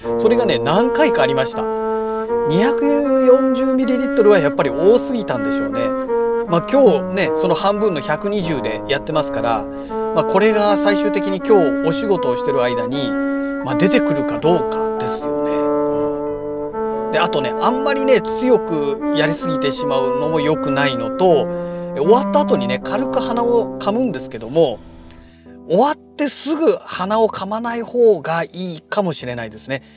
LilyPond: \new Staff \with { instrumentName = "bassoon" } { \time 4/4 \tempo 4 = 79 ais,4 ais4 a4 ais4 | c'4 cis'4 cis4 cis'8 c'8 | ais8 gis8 fis8 dis8 gis4 gis,4 | cis4 a4 d'4 cis'4 |
b4 cis'4 d'4 a4 | d2 a2~ | a4 d'8 c'8 b4 c'4 | f4 g4 c2 | }